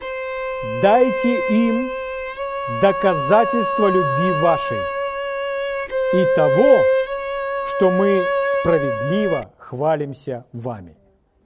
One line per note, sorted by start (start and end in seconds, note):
0.01 2.35 C5
2.35 5.88 C#5
5.90 7.06 C5
7.06 9.41 C#5